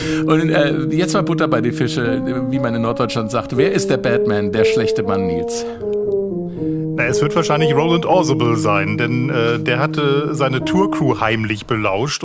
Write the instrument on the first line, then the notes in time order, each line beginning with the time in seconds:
tuba
0.00 D#3
2.03 C4
2.52 C#4
3.55 G3
4.02 G#3
4.54 A3
5.04 A#3
5.80 G#3
6.06 G3
6.30 F3
6.56 D#3
7.07 G#3
7.57 A#3
8.07 D#3
10.60 D#4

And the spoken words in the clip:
Und äh, jetzt mal Butter bei die Fische, wie man in Norddeutschland sagt. Wer ist der Batman, der schlechte Mann, Nils? Na, es wird wahrscheinlich Roland Orsible sein, denn äh, der hatte seine Tourcrew heimlich belauscht